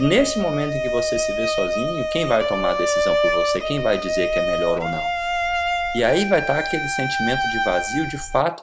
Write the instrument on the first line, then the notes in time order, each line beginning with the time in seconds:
violin
0.00 D#5
2.39 D5
3.60 D#5
4.80 F5
6.03 G5